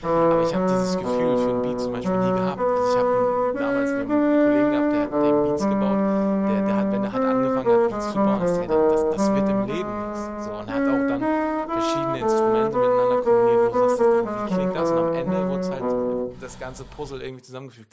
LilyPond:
\new Staff \with { instrumentName = "bassoon" } { \time 4/4 \tempo 4 = 118 e4 fis4 b,2 | fis4 b2 cis'4 | d'2 d4 g4~ | g2 c'4 ais8 gis8 |
g8 f8 dis4 g4 gis4~ | gis4 cis'4 dis'4 e'4 | a4 b4 ais4 b8 ais8 | gis8 fis8 e4 fis4 b,4 | }